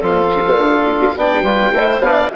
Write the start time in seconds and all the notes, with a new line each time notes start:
0.00 F3 F4 A4 F5
0.57 D4
1.16 B3 D4 D5 G5
1.42 G3 F4 B4
1.72 A3 E4 C5
2.00 B3 D4 D5 F5